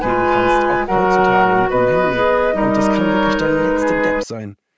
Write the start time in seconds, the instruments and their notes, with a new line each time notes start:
0.00 bassoon G#3, clarinet F4, oboe B4, flute G#5
0.85 bassoon F#3, clarinet F#4, oboe A#4, flute F#5
1.69 bassoon B3, oboe B4, flute D#5
2.14 clarinet G#4
2.52 bassoon G3, clarinet D#4, oboe A#4
2.98 flute C#5
3.38 bassoon G#3, flute B4
3.80 oboe G#4